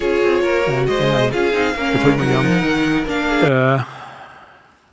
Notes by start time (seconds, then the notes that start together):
0.00 C#4 F4 G#4 C#5
0.23 C4
0.41 A#3 A#4
0.64 F#4
0.86 G#3 C5 D#5
1.09 G#4
1.30 C#4 F4 G#4 F5
1.52 C4 D#4
1.74 A#3 C#4 A#4
1.96 G#3
2.17 F#3 D#4 F#5
2.41 F3
2.62 D#3
3.06 A#3 D4 F5
3.28 G#4